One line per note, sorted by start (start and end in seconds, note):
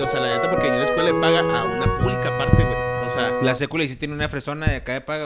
0.00 0.50 A#3
0.00 0.79 F#4
0.00 0.81 C#5
0.00 0.27 F#5
0.30 0.55 E5
0.50 1.03 B3
0.50 1.08 D#5
0.79 0.93 G#4
0.79 1.61 B4
0.96 1.08 A4
1.07 1.60 E3
1.07 1.61 G#4
1.07 1.99 C#5
1.61 1.99 F#3
1.61 3.59 F#4
1.61 1.99 A#4
1.99 3.18 B2
1.99 3.59 B4
1.99 3.58 D#5
3.18 3.58 B3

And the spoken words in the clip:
O sea, la neta, porque yo en la escuela le paga a una pública aparte, güey. O sea, La secuela hiciste en una fresona de acá de paga.